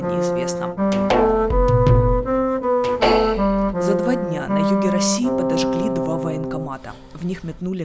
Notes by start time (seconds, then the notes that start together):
0.00 F3
0.76 G3
1.12 A3
1.49 B3
2.24 C4
2.61 B3
2.99 A3
3.35 G3
3.72 F3
4.47 G3
5.21 C3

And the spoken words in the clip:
неизвестно. За два дня на юге России подожгли два военкомата. В них метнули